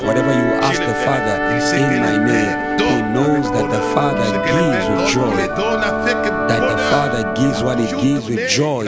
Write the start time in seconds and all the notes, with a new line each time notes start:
0.00 C#4 E4 A4 E5
0.70 D4 F#5
3.11 C#4
3.40 B3 B4
3.76 A3
4.09 G3 E5
4.43 E3 C#4
4.62 B3
4.77 A3 C#4
5.13 A2 A4 D5
5.29 G4
5.47 D3 A3 F#4